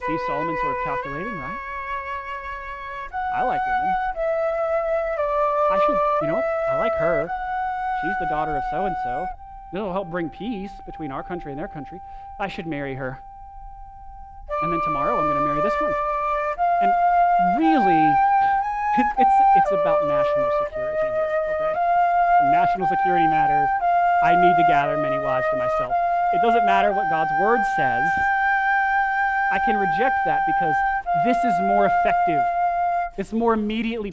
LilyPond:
\new Staff \with { instrumentName = "flute" } { \time 4/4 \tempo 4 = 58 b'4 cis''2 fis''4 | e''4 d''4 e''4 fis''4~ | fis''4 g''2.~ | g''2 d''2 |
f''4 g''4 gis''8 g''8 d''4 | dis''4 f''4 g''4 f''4 | dis''4 f''4 g''2~ | g''2 f''2 | }